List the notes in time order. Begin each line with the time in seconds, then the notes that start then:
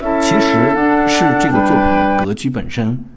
0.00 C#4 E4 A4 E5
0.75 D4 F#5
1.50 G3 B4 G5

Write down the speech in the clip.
其实是这个作品的格局本身。